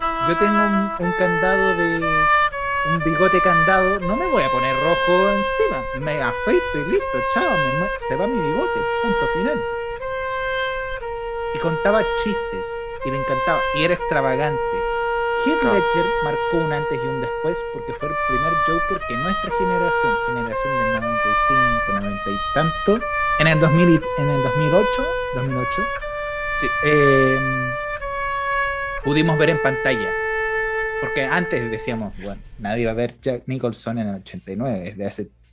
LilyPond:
\new Staff \with { instrumentName = "oboe" } { \time 4/4 \tempo 4 = 60 e'4 a'4 d''8 cis''8 d''4 | c''2 b'4 c''4 | ais'2 c''4 ais'4~ | ais'4 c''4 ais'2~ |
ais'2 d''4 dis''8 ais'8~ | ais'8 c''8 d''4 dis''4 d''8 c''8 | b'4. cis''8 d''2 | cis''4 a'2. | }